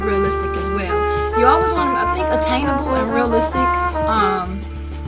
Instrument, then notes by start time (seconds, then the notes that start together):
trombone
0.00 G4
0.89 G#4
1.32 A4
1.75 F4
2.18 D#4
2.63 C#4
2.85 C4
3.08 C#4
3.29 D#4
3.52 F4
3.93 D#4
4.17 G#4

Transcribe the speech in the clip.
realistic as well you always want to i think attainable and realistic um,